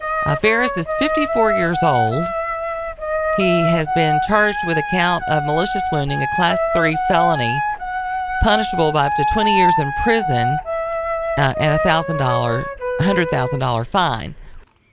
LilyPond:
\new Staff \with { instrumentName = "flute" } { \time 4/4 \tempo 4 = 141 dis''4 cis''4 dis''4 e''4 | fis''4 e''2 dis''4 | e''4 fis''4 gis''2~ | gis''16 fis''2 gis''4 e''8.~ |
e''16 fis''4 gis''4 fis''4.~ fis''16~ | fis''4 gis''4 a''4 gis''4 | fis''4 e''2 dis''4 | cis''2 b'2 | }